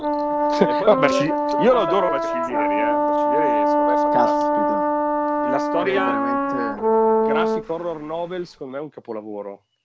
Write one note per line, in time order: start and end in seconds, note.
0.00 0.85 D4
0.85 1.26 C4
1.26 1.68 D4
1.71 2.50 E4
2.50 5.88 D4
5.93 6.77 C#4
6.78 7.63 A3